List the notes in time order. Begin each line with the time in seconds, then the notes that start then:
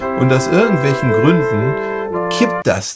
0.00 C4 E4 G4 C5
0.50 B3
1.07 A3 A4
1.58 G3
2.10 F3 F4 D5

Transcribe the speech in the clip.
und aus irgendwelchen Gründen kippt das.